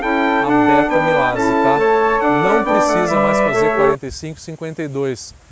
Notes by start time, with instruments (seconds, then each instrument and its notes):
0.00 bassoon C#4, saxophone E4, flute A4, trumpet G5
0.44 saxophone D4, bassoon D4, trumpet F#5
0.88 bassoon B3, flute B4, trumpet G5
1.31 bassoon C#4, saxophone E4, flute A4, trumpet A5
1.75 bassoon A3, saxophone A4, flute C#5
2.20 bassoon D4, flute D5, trumpet F#5
2.45 bassoon C#4
2.63 bassoon B3, saxophone D4, trumpet G5
2.86 bassoon A3, trumpet F#5
3.07 bassoon G3, saxophone B4, trumpet E5
3.51 bassoon A3, saxophone A4, flute C#5
3.73 saxophone G4